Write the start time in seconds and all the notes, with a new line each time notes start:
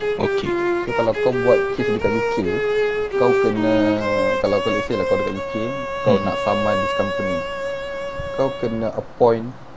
0.00 G#4
0.23 G4
0.44 F4
0.87 A#4
1.14 G#4
1.32 G4
1.78 G#4
1.99 A#4
2.43 G#4
3.11 G4
3.55 D#4
3.99 C5
4.44 C#5
4.91 C5
5.35 C#5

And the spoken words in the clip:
Okay. So kalau kau buat kes dekat UK, kau kena kalau kau let's say lah kau dekat UK, kau Hmm. nak saman this company. Kau kena appoint